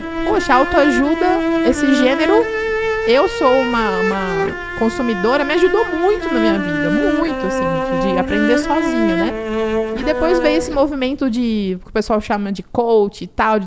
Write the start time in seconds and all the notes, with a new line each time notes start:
0.00 E4
0.37 F4
1.03 E4
1.73 D4
2.07 E4
2.41 A4
3.09 A#4
3.79 A4
4.13 G4
4.49 F4
6.20 E4
6.55 D4
7.27 C4
8.28 D4
8.62 E4
9.27 A3
10.02 B3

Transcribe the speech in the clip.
Poxa, autoajuda, esse gênero eu sou uma, uma consumidora, me ajudou muito na minha vida, muito, assim, de, de, aprender sozinha, né? E depois veio esse movimento de, que o pessoal chama de coach e tal, de